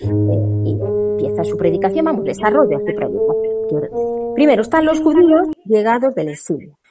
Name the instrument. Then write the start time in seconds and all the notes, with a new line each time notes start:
tuba
0.02 G#2
0.80 G#3
1.59 G3
2.39 G#3
3.15 A3
3.92 A#3
4.76 D#4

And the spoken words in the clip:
eh, empieza su predicación, vamos, desarrolla su predicación. Primero están los judíos llegados del exilio.